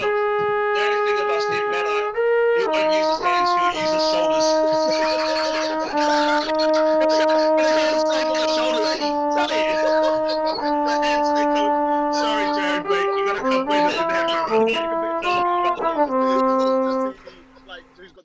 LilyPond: \new Staff \with { instrumentName = "trombone" } { \time 4/4 \tempo 4 = 112 gis'1 | ais'4 dis'4 f'4 dis'4~ | dis'2. d'4 | dis'1~ |
dis'8. d'4 dis'2 d'16~ | d'1 | g'4 c'8 d'8 e'4 a8 e'8~ | e'8 f'4 e'16 d'16 c'2 | }